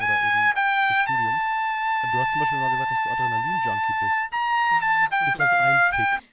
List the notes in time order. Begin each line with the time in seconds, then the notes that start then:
0.00 G#5
0.55 G5
1.06 A5
4.31 A#5
4.81 A5
5.10 G5
5.39 F5
5.92 G5